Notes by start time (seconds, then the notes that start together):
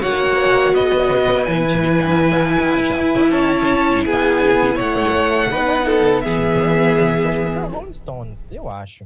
0.00 A#3 F#4 C#5 F#5
0.73 B3 B4 D#5
1.44 E3 E4 G#5
2.59 E4
3.30 C#4 C#5 A5
4.05 B3 G#4 G#5
4.75 A3 C#5 F#5
5.51 B3 D#4 B4
5.86 A4
6.20 E3 B3 G#4 E5